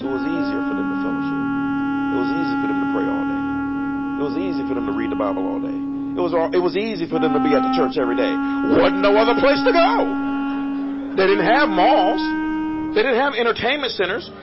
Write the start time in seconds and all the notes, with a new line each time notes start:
0.02 C#4
7.09 C4
7.93 C#4
11.25 D#4